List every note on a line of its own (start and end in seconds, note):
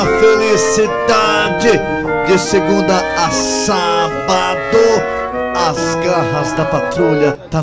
0.00 0.83 A3
0.00 0.82 C4
0.00 0.23 F4
0.00 0.44 F5
0.24 0.43 G4
0.43 0.82 A4
0.43 0.85 D#5
0.82 1.22 A#3
0.82 1.20 F4
0.82 3.27 A#4
0.82 1.28 D5
1.20 1.42 D#3
1.20 2.02 D#4
1.28 2.06 G5
1.43 1.63 F3
1.64 1.84 G3
1.87 2.07 D#3
2.06 2.46 A#3
2.06 2.47 D4
2.06 2.45 F5
2.45 2.86 D#4
2.45 3.70 D#4
2.45 3.24 G5
2.86 3.27 C#4
3.24 3.67 C4
3.24 4.06 G#5
3.30 3.71 G#4
3.67 4.08 G#3
3.67 4.90 G#4
3.67 4.10 C5
4.09 4.71 C#4
4.09 5.32 C#5
4.09 5.31 E5
4.71 4.91 B3
4.90 5.31 A#3
4.90 5.71 F#4
5.31 5.71 B3
5.31 6.53 B4
5.31 5.73 D#5
5.75 6.12 E3
5.75 6.97 E4
5.75 6.95 G#5
6.12 6.32 E4
6.34 6.54 D#4
6.53 6.75 C#4
6.53 7.34 C#5
6.75 6.96 B3
6.95 7.35 A3
6.95 7.17 D#4
6.95 7.35 F#5
7.17 7.35 C#4